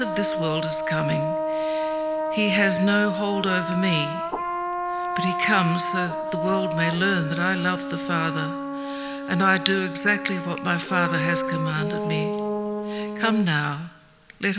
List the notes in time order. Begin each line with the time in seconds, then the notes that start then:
0.00 D#4
3.46 E4
4.34 F4
6.08 D#4
6.96 C#4
10.87 C4
11.74 G#3